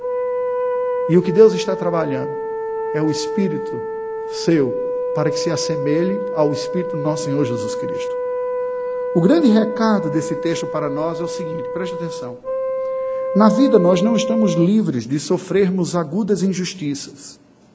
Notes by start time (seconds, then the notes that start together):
0.00 B4
1.13 A4
4.53 B4
12.43 C5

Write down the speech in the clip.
E o que Deus está trabalhando é o Espírito seu, para que se assemelhe ao Espírito do nosso Senhor Jesus Cristo. O grande recado desse texto para nós é o seguinte: preste atenção. Na vida, nós não estamos livres de sofrermos agudas injustiças,